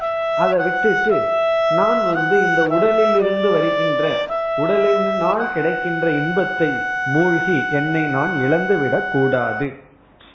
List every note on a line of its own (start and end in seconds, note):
0.00 0.54 E5
0.57 1.10 F#5
1.10 2.14 E5
2.14 2.68 F#5
2.69 3.20 E5
3.20 4.28 D5
4.28 5.35 E5
5.37 9.65 F#5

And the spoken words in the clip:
அதை விட்டுட்டு நான் வந்து இந்த உடலிலிருந்து வருகின்ற உடலினால் கிடைக்கின்ற இன்பத்தை மூழ்கி என்னை நான் இழந்துவிடக் கூடாது.